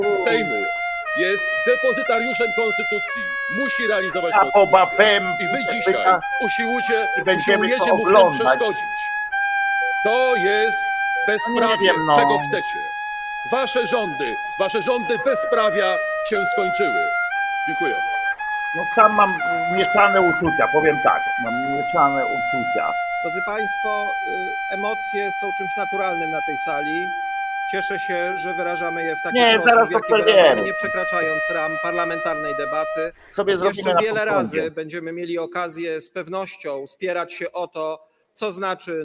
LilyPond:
\new Staff \with { instrumentName = "trumpet" } { \time 4/4 \tempo 4 = 58 f''4 dis''4 f''4 cis''4 | f''2 g''4 gis''4~ | gis''4 g''2 ais''4 | gis''2~ gis''8. dis''4 f''16~ |
f''8. g''4 gis''4 f''4 g''16~ | g''8. f''2 g''4~ g''16~ | g''1~ | g''4 dis''2. | }